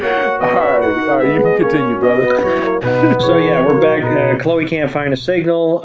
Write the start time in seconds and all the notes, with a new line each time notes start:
0.00 A#3 F#4 C#5 F#5
0.39 B3 B4 D#5
0.59 C#4 E5
0.81 D#4 F#5
1.01 A#4
1.18 G#3 B3 G#4 E5
1.43 D#5
1.60 A#3 C#4 C#5
1.82 F#4
2.01 B3 D#5
2.22 B3
2.41 F#3 E4 C#5
2.62 A#3
2.81 B2 B3 D#4 B4
3.20 E3 G#4 C#5
3.62 F#3 A#3 F#4
4.00 B2 D#4 B4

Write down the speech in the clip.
all right. All right. You can continue, brother. so yeah, we're back. Uh, Chloe can't find a signal.